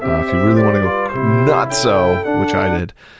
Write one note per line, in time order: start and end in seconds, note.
0.00 0.57 C4
0.00 0.84 G4
0.00 0.56 E5
0.00 0.27 E5
0.27 0.83 C5
0.56 1.13 G3
0.56 1.08 D5
0.84 1.12 F4
0.84 1.10 B4
1.08 1.68 C3
1.08 2.24 E4
1.08 1.66 G4
1.08 1.64 C5
1.68 2.24 C#4
1.68 2.79 A4
1.68 2.24 G5
2.24 2.79 D4
2.24 2.79 F#5